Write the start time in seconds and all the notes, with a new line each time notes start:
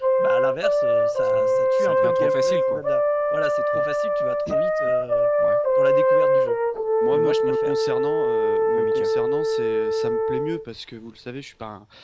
0.00 C5
0.61 D5
1.14 C5
2.82 D5
4.50 D#5
5.08 D5
5.64 C5
6.46 A#4
6.75 A4